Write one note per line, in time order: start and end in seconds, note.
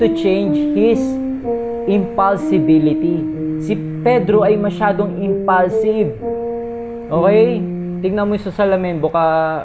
0.00 0.44 E4
0.44 0.91 D4
0.92 1.39 C4
1.43 2.38 A#3
2.38 3.32 D#4
3.32 4.28 D#3
4.29 5.23 F3
5.23 5.69 G3
5.69 6.17 A3
6.21 7.13 A#3
7.13 8.08 F3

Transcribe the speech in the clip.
to change his impulsibility. Si Pedro ay masyadong impulsive. Okay? Tingnan mo sa salamin, baka